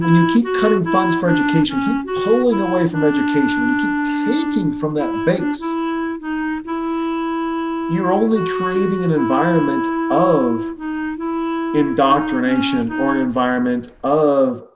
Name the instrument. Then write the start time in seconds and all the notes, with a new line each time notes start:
clarinet
0.00 E4
0.41 F#4
0.82 E4
1.23 D4
1.66 C#4
2.04 F#4
2.48 E4
2.89 D4
4.96 E4
5.35 D4
5.59 E4
6.19 D#4
6.64 E4
8.32 F#4
9.13 E4
10.76 D#4
11.16 E4
12.02 D#4
12.43 C#4
12.86 D#4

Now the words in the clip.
when you keep cutting funds for education, keep pulling away from education, when you keep taking from that base, you're only creating an environment of indoctrination or an environment of